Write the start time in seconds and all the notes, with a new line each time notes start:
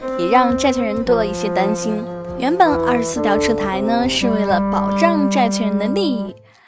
0.00 C4
1.05 F3
2.62 E3
3.13 D3
3.68 C3
4.20 G3